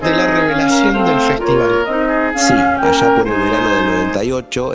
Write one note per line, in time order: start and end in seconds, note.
0.00 0.47 C4
0.00 0.47 D#4
0.00 0.70 G#4
0.00 0.47 D#5
0.47 0.93 C#4
0.47 1.40 F5
0.70 0.92 A#4
0.92 1.40 A3
0.92 1.37 C4
0.92 1.39 C5
1.37 1.84 F4
1.37 2.08 A#4
1.37 1.84 C#5
1.45 1.86 A#3
1.84 2.33 C4
1.84 2.33 D#4
1.84 2.31 D#5
2.08 2.77 G#4
2.33 3.26 C#4
2.33 2.81 C#4
2.33 2.77 F5
2.77 3.27 A#3
2.77 3.24 A#4
2.77 3.23 G5
3.24 4.18 G#3
3.24 4.18 D#4
3.24 4.17 C5
3.24 4.18 G#5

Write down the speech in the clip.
de la revelación del festival. Sí, allá por el verano del 98,